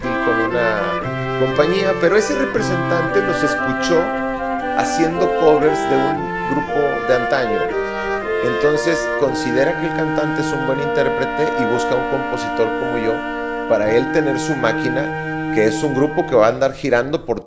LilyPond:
<<
  \new Staff \with { instrumentName = "flute" } { \time 4/4 \tempo 4 = 117 c''4. d''8 e''4 d''4~ | d''4 c''4 d''4 e''4~ | e''8 f''8 g''4 f''4 g''4 | a''4 f''2 dis''4~ |
dis''4 d''4 g''2~ | g''4 f''2.~ | f''2. g''4~ | g''1 | }
  \new Staff \with { instrumentName = "oboe" } { \time 4/4 g'4 a'8 b'8 c''2 | b'4 g'2.~ | g'2 c''4 ais'4 | a'4 d''4. c''8 ais'4 |
c''4 ais'2.~ | ais'1~ | ais'1~ | ais'1 | }
  \new Staff \with { instrumentName = "cello" } { \time 4/4 e'4 f'4 g'4 a'4 | g'8 f'8 e'4 d'4 c'4~ | c'4 d'4 c'4 e'4 | f'2. g'4 |
f'2 dis'2~ | dis'4 d'2.~ | d'2. dis'4~ | dis'1 | }
  \new Staff \with { instrumentName = "tuba" } { \time 4/4 c'4 f4 c4 f4 | g4 c4 b4 c'4~ | c'4 b4 a4 g4 | f4 ais4. a8 g4 |
a4 ais4 dis2~ | dis4 ais2.~ | ais2. dis4~ | dis1 | }
>>